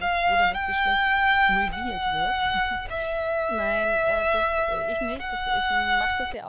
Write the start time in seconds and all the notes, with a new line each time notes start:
0.00 F5
0.53 G5
1.72 F#5
2.90 E5
5.18 F#5